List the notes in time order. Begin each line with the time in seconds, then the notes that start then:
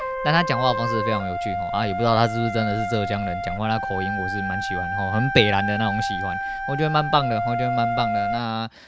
0.00 C5
1.19 F5
3.62 G5
7.19 F5